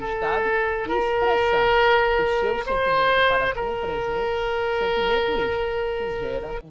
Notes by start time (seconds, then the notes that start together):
0.00 A4
0.88 A#4
2.66 C5
3.55 A#4